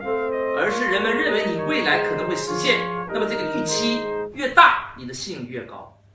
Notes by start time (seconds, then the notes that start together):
0.00 A3 C4 C5 F5
0.31 D#5
0.63 A#3 F4 A#4 C#5
0.97 G#3
1.25 G3 D#4 D#5
1.57 C#5
1.84 G#3 G#4 C5
2.18 F#3
2.46 F3 F4 C#5
3.07 G3 D#4 A#4
3.39 D#3
3.68 G#3 C5
4.00 G#4